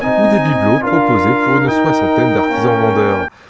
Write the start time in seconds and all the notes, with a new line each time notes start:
0.00 C4 D#4 D#5 G#5
0.81 D4 F4 A#4 F5
1.67 D#4 G5
2.48 A#3 C#4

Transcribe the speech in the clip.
ou des bibelots proposés pour une soixantaine d'artisans vendeurs.